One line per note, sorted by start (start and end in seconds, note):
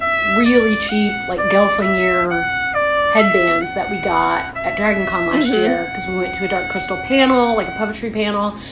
0.00 0.44 E5
0.44 0.88 D5
0.88 1.33 F#5
1.37 1.81 D5
1.81 2.26 E5
2.30 2.74 F#5
2.74 3.18 D5
3.18 3.61 E5
3.61 4.52 F#5
4.55 5.45 E5
5.45 7.95 F#5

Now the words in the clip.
really cheap like Gelfling ear headbands that we got at Dragon Con last year because we went to a Dark Crystal panel, like a puppetry panel.